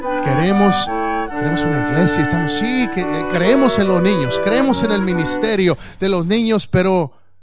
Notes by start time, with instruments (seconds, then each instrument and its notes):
0.00 bassoon B3, clarinet D4, oboe B4, flute G5
0.23 oboe C#5
0.45 bassoon G3, clarinet B3, oboe D5, flute F#5
0.85 bassoon A3, clarinet E4, oboe C#5, flute G5
1.25 bassoon D3, clarinet D4, oboe A4, flute F#5
2.76 clarinet E4
2.97 bassoon D4, clarinet F#4
3.20 oboe B4
3.40 bassoon A#3, oboe C#5, flute E5
3.83 bassoon B3, oboe B4, flute D5
4.01 flute C#5
4.25 bassoon E3, clarinet G4, flute D5
4.45 clarinet E4
4.66 bassoon F#3, clarinet C#4, oboe A#4, flute C#5
4.87 clarinet D4
4.98 clarinet E4
5.07 bassoon B2, clarinet D4, oboe F#4, flute B4